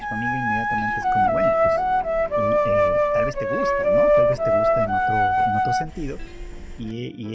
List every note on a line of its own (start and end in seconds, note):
0.00 1.02 G#5
1.02 1.28 F#5
1.28 1.77 E5
1.77 2.03 F#5
2.03 2.28 E5
2.30 3.32 D5
3.34 3.83 C#5
3.83 4.34 D5
4.37 4.86 E5
4.86 5.89 F#5